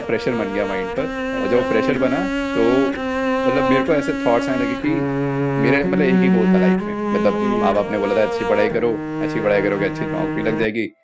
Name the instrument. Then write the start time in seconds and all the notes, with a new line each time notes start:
cello
0.00 A#3
0.97 C4
1.96 C#4
2.95 C4
3.86 C#4
4.84 C#3
5.82 F#3
6.79 G#3
7.76 A#3
8.71 D#3